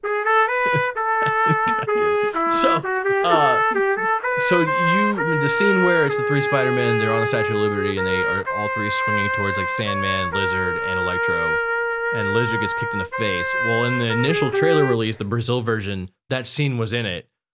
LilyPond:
\new Staff \with { instrumentName = "trumpet" } { \time 4/4 \tempo 4 = 128 gis'8 a'8 b'4 a'2 | gis'4 e'4 fis'8 g'8 a'4 | g'8 a'8 b'4 c''4 ais'4~ | ais'4 gis'2.~ |
gis'4 ais'4 c''2~ | c''4 cis''4 ais'2~ | ais'1 | c''2 ais'8 gis'8 g'4 | }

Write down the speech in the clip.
God damn it. So uh so you the scene where it's the three Spider-Men, they're on the Statue of Liberty and they are all three swinging towards like Sandman, Lizard, and Electro. And Lizard gets kicked in the face. Well, in the initial trailer release, the Brazil version, that scene was in it.